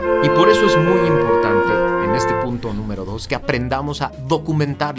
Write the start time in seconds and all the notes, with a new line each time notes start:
0.00 A3 F4 C5
0.83 A#3 C#5
1.24 A#4
1.64 F3 C5
2.06 A4